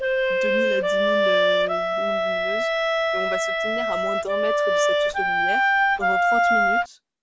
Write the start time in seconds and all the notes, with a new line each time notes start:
0.00 C5
0.82 D5
1.68 E5
4.26 D5
5.13 G5
5.99 F5